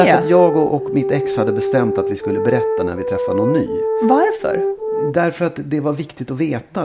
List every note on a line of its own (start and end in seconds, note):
0.00 0.73 A4
0.76 2.20 G4
2.20 2.93 A4
2.94 3.66 B4
3.66 4.39 A4
4.39 4.76 G4
4.78 5.15 A4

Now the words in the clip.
därför att jag och, och mitt ex hade bestämt att vi skulle berätta när vi träffade någon ny. Varför? Därför att det var viktigt att veta.